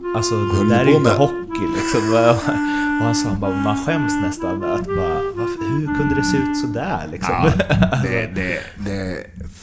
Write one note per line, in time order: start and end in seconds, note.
0.00 1.45 F4
1.47 2.40 E4
2.40 3.37 D4
3.40 3.86 C#4
3.86 4.34 D4
4.36 4.58 E4
4.58 4.82 F4
4.85 5.33 G4
5.33 5.55 F4
5.55 5.80 E4
5.83 6.80 D4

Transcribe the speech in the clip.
Alltså det där är ju inte med?" hockey liksom. Och han sa bara, man skäms nästan att bara, varför, hur kunde det se ut sådär liksom? Ja, det, det, det,